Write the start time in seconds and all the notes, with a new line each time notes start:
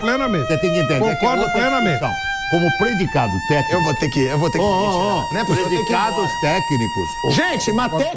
0.00 D#5
1.03 F5
2.01 G5
3.06 A5
4.04 A#5